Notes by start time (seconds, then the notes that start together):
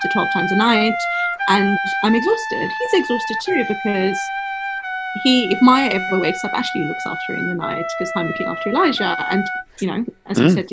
0.00 G5
0.67 F5
1.39 G5
2.04 A5
3.45 G5
4.82 F#5
7.60 E5
8.96 F#5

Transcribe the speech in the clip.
to 12 times a night. And I'm exhausted. He's exhausted too because he, if Maya ever wakes up, Ashley looks after her in the night because I'm looking after Elijah. And, you know, as mm. I said